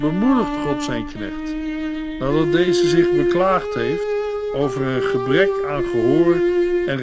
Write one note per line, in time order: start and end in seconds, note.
0.00 1.13 D4
1.14 2.29 D#4
2.29 3.44 F4
3.44 4.59 G#4
4.62 5.75 G4
5.75 6.91 F4